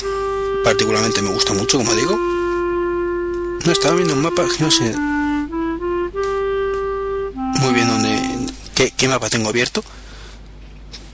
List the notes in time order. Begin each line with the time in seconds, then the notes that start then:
0.00 G4
1.82 F4
3.63 G4
4.26 F4
4.58 E4
4.90 D4
5.48 E4
5.78 F4
6.13 G4
7.32 C4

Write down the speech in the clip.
particularmente me gusta mucho, como digo. No estaba viendo un mapa no sé muy bien dónde qué, mapa tengo abierto.